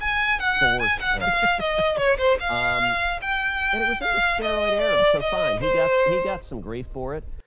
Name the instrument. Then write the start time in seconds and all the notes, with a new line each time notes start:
violin
0.00 G#5
0.39 F#5
0.79 G#5
0.99 F#5
1.20 F5
1.59 D#5
1.97 C#5
2.18 C5
2.39 F5
3.21 G5
4.01 F5
4.42 D#5
4.79 D5
5.20 D#5
5.61 C5